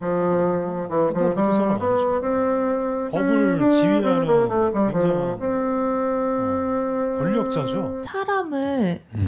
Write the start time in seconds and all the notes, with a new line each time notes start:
0.00 F3
0.89 E3
1.13 F3
1.35 G3
1.78 B3
2.21 C4
3.14 C#4
3.58 D4
4.02 C4
4.26 A#3
4.48 A3
4.73 G3
4.91 F3
5.39 C4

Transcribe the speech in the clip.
판사도 보통 사람은 아니죠. 판사는 보통 사람 아니죠. 네. 법을 지휘하는 굉장한 어, 권력자죠. 사람을 음.